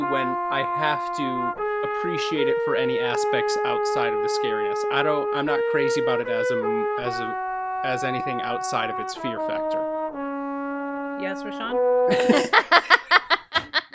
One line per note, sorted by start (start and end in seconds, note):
0.00 1.56 F4
1.57 2.35 G#4
2.36 3.12 A#4
3.12 5.45 G#4
5.46 6.24 A#4
6.24 6.62 B4
6.62 7.01 G#4
7.04 9.16 F#4
9.16 9.35 E4
9.35 10.12 D#4
10.12 11.68 C#4
11.70 12.48 B3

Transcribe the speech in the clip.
when I have to appreciate it for any aspects outside of the scariness. I don't. I'm not crazy about it as a as a as anything outside of its fear factor. Yes, Rashawn?